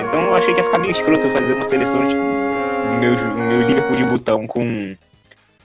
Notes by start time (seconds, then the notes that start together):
0.00 A#3 F4 A#4 C#5
0.85 C4 D#4 G#4 D#5
1.69 C#4 F5
2.55 C4
3.34 A#3 A#4 F#5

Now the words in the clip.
Então eu achei que ia ficar meio escroto fazer uma seleção de meu, meu Liverpool de botão com